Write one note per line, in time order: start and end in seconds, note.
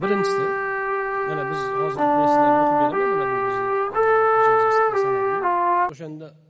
0.01 1.97 G4
1.97 2.92 D4
2.92 3.90 G4
3.94 4.93 A4
4.93 5.42 G4
5.42 5.89 F4